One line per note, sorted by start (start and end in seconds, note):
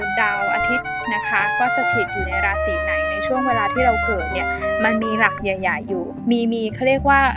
0.00 0.40 F#5
0.40 0.82 F5
0.84 1.04 F#5
1.04 1.23 A#5
1.23 1.65 G#5
1.65 2.07 F5
2.07 2.28 F#5
2.31 2.52 F5
2.52 3.34 D#5
3.34 3.75 C#5
3.75 4.17 F5
4.18 4.38 F#5
4.38 4.59 F5
4.60 5.01 D#5
5.01 5.43 C#5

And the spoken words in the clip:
ดาวอาทิตย์นะคะว่าสถิตอยู่ในราศีไหนในช่วงเวลาที่เราเกิดเนี่ยมันมีหลักใหญ่ๆอยู่ มีมีเขาเรียกว่า